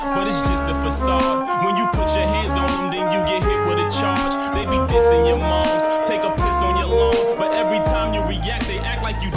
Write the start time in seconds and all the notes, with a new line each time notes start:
0.00 C#4
0.98 C4
1.46 F4
1.95 D#4
2.46 C#4
2.96 D#4
3.42 G#4
3.93 C#4
4.64 C4
4.91 A#3
5.40 D#4
6.39 F4
6.87 A#3
7.35 D#4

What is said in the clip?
but it's just a facade. When you put your hands on them, then you get hit with a charge. They be dissing your moms, take a piss on your lawn, but every time you react, they act like you